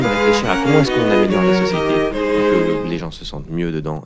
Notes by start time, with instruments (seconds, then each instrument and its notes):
0.00 cello G#3, viola G#4, violin B4 F5
0.44 cello A#3, viola C#4, violin A#4 F#5
0.64 violin G#4 F5
0.84 cello B3, viola D#4, violin F#4 D#5
1.08 viola F4, violin G#4
1.28 cello F#3, viola F#4, violin A#4 C#5
1.72 cello D#3, viola G4, violin D#5
2.11 cello G#3, viola D#4, violin G#4 C5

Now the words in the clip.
de réfléchir à comment est-ce qu'on améliore la société pour que les gens se sentent mieux dedans